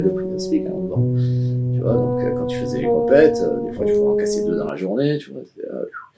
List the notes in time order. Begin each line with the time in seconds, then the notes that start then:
0.00 F#3
0.95 B2
1.89 B3
2.83 A#3
3.78 G#3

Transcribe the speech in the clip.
le prix d'un SMIC, hein, longboard. Tu vois, donc, euh, quand tu faisais les compètes, euh, des fois, tu pouvais en casser deux dans la journée, tu vois.